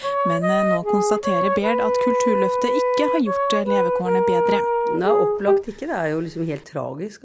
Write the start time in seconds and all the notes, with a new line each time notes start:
0.00 C#5
0.40 D#5
0.81 G#4
1.20 C#5
1.61 B4
3.23 C#5
3.62 B4
4.03 A#4
5.01 G#4
5.43 G4